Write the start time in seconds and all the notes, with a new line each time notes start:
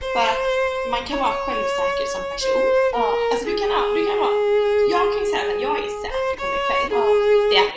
0.01 C5
1.10 C#5
2.40 C5
2.93 A#4
3.44 G#4
6.09 C5
6.38 C#5
6.89 G#4